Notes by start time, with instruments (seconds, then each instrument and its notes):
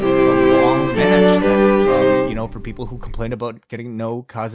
0.00 cello C3, viola E4, violin G4 C5
0.93 cello F#3, viola D4, violin A4 D5
1.40 cello G3, violin G4 B4
1.84 cello C3, viola D#4, violin C5